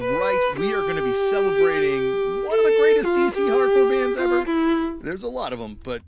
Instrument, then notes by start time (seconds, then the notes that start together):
violin
0.00 B4
0.56 G4
2.50 A4
3.04 F4
3.34 G4
4.18 F4
4.46 E4